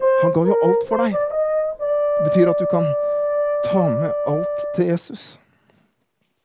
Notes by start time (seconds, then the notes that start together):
0.00 C5
0.44 A#4
0.89 C5
1.11 D5
1.30 D#5
1.79 D5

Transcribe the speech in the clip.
Han ga jo alt for deg. Det betyr at du kan ta med alt til Jesus.